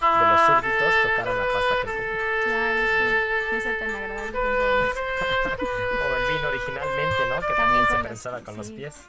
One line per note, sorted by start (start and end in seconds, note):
0.01 0.62 E4
0.62 1.23 A4
1.25 1.85 B4
1.85 4.33 A4
4.33 4.95 B4
4.95 5.57 C5
5.58 6.80 B4
6.80 7.41 C5
7.41 8.03 D5